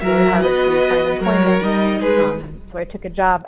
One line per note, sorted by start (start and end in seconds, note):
0.00 0.41 F#3
0.00 1.60 F#4
0.00 0.42 A#4
0.00 0.40 E5
0.41 1.20 B3
0.41 1.19 B4
0.41 1.21 D#5
1.19 1.60 F#3
1.19 1.99 A#4
1.19 1.63 C#5
1.60 1.99 G3
1.60 2.40 D#4
1.60 2.01 D#5
1.99 2.39 G#3
1.99 2.40 G#4
1.99 2.41 B4